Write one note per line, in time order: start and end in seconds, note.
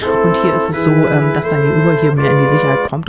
0.00 0.72 A3
0.00 0.71 C4
0.00 0.72 E4
0.00 0.72 A4
0.71 1.42 E3
0.71 2.16 E4
0.71 1.44 G#4
0.71 1.43 B4
1.42 2.14 A3
1.42 2.18 A4
1.42 2.15 C5
2.16 2.88 G#3
2.16 2.88 F4
2.16 2.88 B4
2.16 2.88 D5